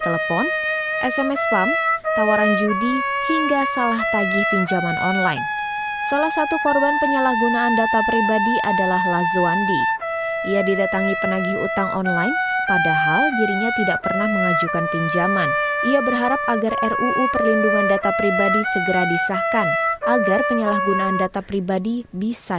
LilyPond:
\new Staff \with { instrumentName = "trumpet" } { \time 4/4 \tempo 4 = 90 dis''2 e''4 dis''4 | cis''2 e''4 fis''4 | gis''2 a''2~ | a''2. e''4~ |
e''2 fis''4 g''4 | fis''4 e''4 d''2~ | d''4 cis''4 d''4 e''4 | fis''4 e''4 d''4 cis''4 | }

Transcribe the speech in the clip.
telepon, SMS spam, tawaran judi, hingga salah tagih pinjaman online. Salah satu korban penyalahgunaan data pribadi adalah Lazuandi. Ia didatangi penagih utang online, padahal dirinya tidak pernah mengajukan pinjaman. Ia berharap agar RUU Perlindungan Data Pribadi segera disahkan, agar penyalahgunaan data pribadi bisa